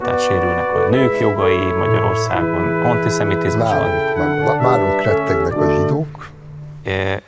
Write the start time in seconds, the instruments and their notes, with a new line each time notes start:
0.00 tuba B3, trombone F#4, horn B4, trumpet D5
0.73 tuba A3
0.92 tuba G#3, trombone E4, trumpet E5
1.39 tuba A3, horn A4, trumpet C#5
1.86 tuba A2
2.29 tuba E3, trumpet B4
2.35 horn G#4
3.68 tuba C#3, horn A4, trumpet G5
4.15 tuba D3, trumpet F#5
4.40 trombone D4
4.59 tuba G3, horn B4, trumpet E5
5.05 tuba A3, trombone C#4, horn A4
5.28 horn G4
5.50 tuba D3, trombone A3, horn F#4, trumpet D5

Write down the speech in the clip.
tehát sérülnek a nők jogai Magyarországon, antiszemitizmus nálunk, van. Nálunk rettegnek a zsidók, e,